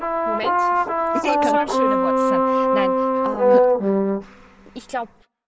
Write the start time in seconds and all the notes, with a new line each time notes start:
0.00 E4
0.45 F4
0.88 E4
1.24 D4
1.71 C4
3.37 B3
3.79 G3